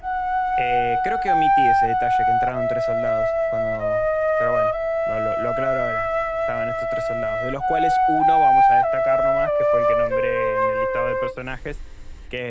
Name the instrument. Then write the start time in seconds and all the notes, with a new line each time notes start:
flute
0.00 F#5
1.25 G5
1.86 F#5
2.52 E5
3.79 D#5
4.72 E5
7.56 F#5
8.20 G5
8.82 E5
9.46 D5
10.09 C5